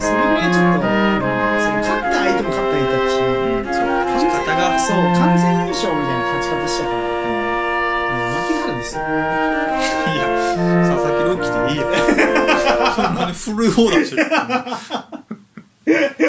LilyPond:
<<
  \new Staff \with { instrumentName = "flute" } { \time 4/4 \tempo 4 = 148 c''4 cis''4 dis''4 c''4 | gis''4 f''4 e''2~ | e''4 f''8 g''8 gis''4 g''4 | a''2 ais''2~ |
ais''1~ | ais''2 g''2~ | g''4 f''4 dis''4 d''4 | ais'4 d''4 c''4 d''4 | }
  \new Staff \with { instrumentName = "oboe" } { \time 4/4 gis'2 ais'4 gis'4~ | gis'8 c''8 gis'8 ais'8 c''2~ | c''4 gis'8 ais'8 c''2~ | c''2 cis''2~ |
cis''4 d''2.~ | d''2 ais'2 | c''2 a'4 ais'4 | f'4 ais'4 c''4. ais'8 | }
  \new Staff \with { instrumentName = "horn" } { \time 4/4 dis'4 f'4 dis'2~ | dis'4 f'4 g'2~ | g'4 f'2 e'4 | f'1~ |
f'1~ | f'2 dis'2~ | dis'4 f'2. | d'4 f'2. | }
  \new Staff \with { instrumentName = "cello" } { \time 4/4 gis4 f4 g4 gis4~ | gis4 cis'4 c'2~ | c'4 cis'4 c'8 ais8 c'4 | f2 ais2~ |
ais1~ | ais2 dis4 dis'8 d'8 | c'8 ais8 a4 f4 ais4 | ais,4 ais4 a4 ais4 | }
>>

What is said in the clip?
それぐらいちょっとまあその勝った相手も勝った相手やったしな、うんそうか。方が。そう完全優勝みたいな勝ち方したからうんもう牧原ですよ。いや佐々木朗希でいいや。そんなに古い方だし